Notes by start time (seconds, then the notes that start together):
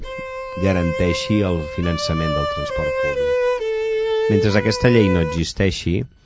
0.03 C5
1.82 D5
2.69 C5
3.14 B4
3.58 A4
4.48 B4